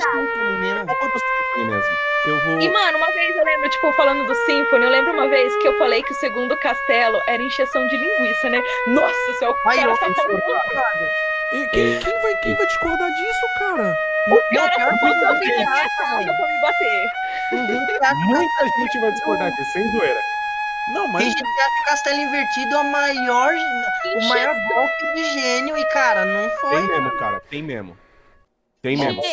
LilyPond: \new Staff \with { instrumentName = "trumpet" } { \time 4/4 \tempo 4 = 70 ais'4 c''4 d''4 dis''4 | c''4 ais'4 gis'4 cis''4~ | cis''4 dis''4 b'4 cis''4 | dis''2 e''4 fis''4 |
dis''4 f''4 gis''4 f''4 | fis''4 ais''4 gis''2~ | gis''4 ais''8 gis''4. fis''4 | e''2 dis''4 cis''4 | }